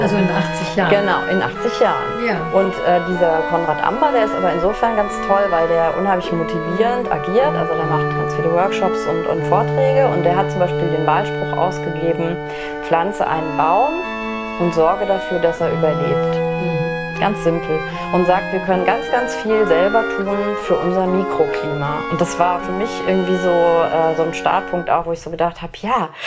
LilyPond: <<
  \new Staff \with { instrumentName = "oboe" } { \time 4/4 \tempo 4 = 77 gis''4 fis''4 e''4 fis''4~ | fis''4 e''4 d''2 | cis''4 d''2 e''4 | fis''1~ |
fis''4 a''2 fis''4 | e''4 gis''4. g''8 gis''4 | g''4 f''4 dis''4 f''4~ | f''4 fis''2. | }
  \new Staff \with { instrumentName = "viola" } { \time 4/4 b'4 ais'4 b'4 cis''4 | b'4. ais'8 b'2 | a'1~ | a'1~ |
a'2 cis''4 b'4~ | b'2 c''2 | ais'4 gis'8 ais'8 c''8 ais'8 gis'4 | cis''8 b'8 ais'2. | }
  \new Staff \with { instrumentName = "trombone" } { \time 4/4 dis'4 cis'4 gis'4 fis'8 e'8 | d'4 e'4 fis'4 e'4~ | e'4 fis'2 cis'4 | d'1~ |
d'4 e'2 dis'4 | b2 g'4 f'8 dis'8 | cis'8 dis'8 f'8 g'8 gis'8 fis'8 f'8 dis'8 | cis'1 | }
  \new Staff \with { instrumentName = "double bass" } { \time 4/4 e4 fis4 gis4 ais4 | b4 cis'4 b8 a8 gis4 | a8 g8 fis8 e8 d4 a4 | d1 |
d'4 cis'4 a4 b4 | e2. f4 | ais8 c'8 cis'4 gis4 cis'8 b8 | ais8 gis8 fis2. | }
>>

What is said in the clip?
Also in 80 Jahren. Genau, in 80 Jahren. Ja. Und äh, dieser Konrad Amber, der ist aber insofern ganz toll, weil der unheimlich motivierend agiert. Also der macht ganz viele Workshops und, und Vorträge und der hat zum Beispiel den Wahlspruch ausgegeben, pflanze einen Baum und sorge dafür, dass er überlebt. Mhm. Ganz simpel. Und sagt, wir können ganz, ganz viel selber tun für unser Mikroklima. Und das war für mich irgendwie so, äh, so ein Startpunkt auch, wo ich so gedacht habe, ja,